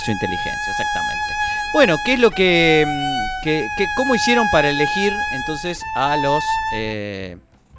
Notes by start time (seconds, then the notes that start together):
0.00 G#5
2.31 F#5
3.45 G#5
5.80 A5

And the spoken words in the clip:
su inteligencia, exactamente. Bueno, ¿qué es lo que, mm, que, que- cómo hicieron para elegir entonces a los eh,